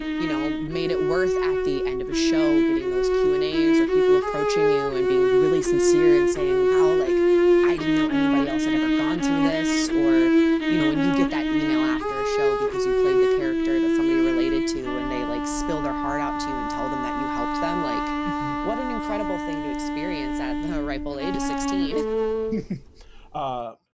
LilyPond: \new Staff \with { instrumentName = "viola" } { \time 4/4 \tempo 4 = 85 dis'4 fis'2 e'4 | fis'4 e'8 fis'8 gis'4 fis'4 | f'4 fis'4 f'4 dis'8 cis'8 | dis'4 cis'8 dis'8 e'4 dis'8 cis'8 |
dis'4 gis'4 fis'4 e'4~ | e'4 d'2.~ | d'1~ | d'2 cis'4 a4 | }